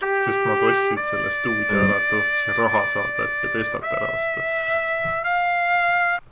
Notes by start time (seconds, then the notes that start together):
0.01 G4
0.96 D5
3.81 E5
5.23 F5